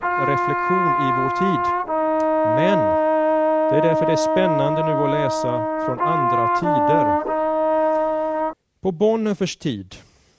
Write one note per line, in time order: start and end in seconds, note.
0.01 1.86 F4
1.86 5.97 D#4
5.99 6.62 F4
6.62 7.25 D4
7.27 8.53 D#4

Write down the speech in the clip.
reflektion i vår tid. Men det är därför det är spännande nu att läsa från andra tider. På Bonhoeffers tid,